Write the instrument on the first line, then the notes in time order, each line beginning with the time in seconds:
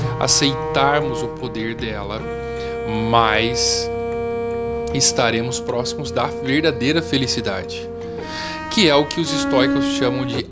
double bass
0.00 D#3
2.19 A#3
8.19 D#4
9.24 C#4